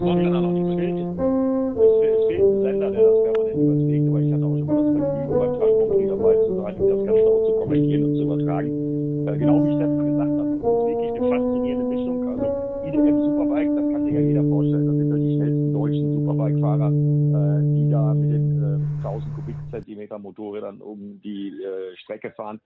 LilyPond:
\new Staff \with { instrumentName = "tuba" } { \time 4/4 \tempo 4 = 102 f2 c'4 a4 | g4 a4 d2 | d'8 cis'8 b8 a8 g8 a8 fis8 g8 | a4 d2. |
d'2 ais4 b4~ | b4 cis'4 d'2 | d1~ | d1 | }